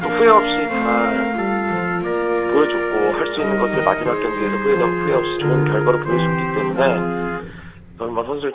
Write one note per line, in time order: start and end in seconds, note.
0.00 0.68 A#3
0.00 0.69 D4
0.00 0.69 A#4
0.00 2.02 F5
0.68 1.35 A3
0.68 1.33 C4
0.68 1.00 C5
1.00 1.33 A#4
1.33 1.69 G3
1.33 3.35 F4
1.33 2.04 A4
1.70 2.01 F3
2.01 3.02 A#3
2.01 4.06 A#4
2.01 3.37 D5
3.02 3.36 G#3
3.37 3.73 G3
3.37 4.71 D#4
3.37 4.05 D#5
3.73 4.04 D#3
4.04 4.37 G#3
4.04 6.08 G#4
4.04 5.40 C5
4.37 4.71 G3
4.73 5.07 F3
4.73 6.07 F4
5.07 5.41 D#3
5.40 6.06 D3
5.40 6.04 A#4
6.04 6.71 E3
6.04 7.42 C4
6.04 6.75 G4
6.04 6.72 C5
6.71 7.39 F3
6.71 7.43 F4
6.78 7.45 G#4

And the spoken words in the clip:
또 후회 없이 다 보여줬고 할수 있는 것을 마지막 경기에서 후회 후회 없이 좋은 결과로 보여줬기 때문에 저는 뭐 선수들